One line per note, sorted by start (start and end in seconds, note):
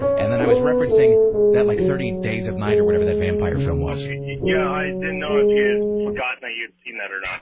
0.00 0.44 C#4
0.47 0.89 B3
0.89 1.32 A3
1.32 1.76 G#3
1.78 2.65 F#3
2.65 3.53 G#3
3.53 4.41 C#3
4.44 5.27 F#3
5.27 6.15 G#3